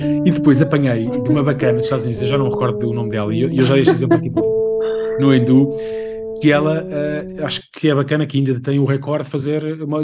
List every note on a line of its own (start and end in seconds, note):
0.00 0.52 D4
0.52 1.06 C#4
1.06 1.60 B3
1.60 2.15 A3
2.16 3.25 G#3
3.25 4.34 E3
4.36 6.53 A3
6.53 7.61 F#3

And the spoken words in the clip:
e depois apanhei de uma bacana dos Estados Unidos, eu já não me recordo o nome dela, e eu, eu já dei este exemplo aqui no Hindu, que ela uh, acho que é bacana que ainda tem o recorde de fazer uma,